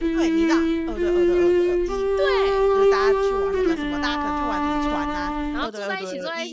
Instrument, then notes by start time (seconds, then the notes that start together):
viola
0.01 E4
0.96 F4
1.88 G4
3.53 F#4
3.65 E4
3.76 D4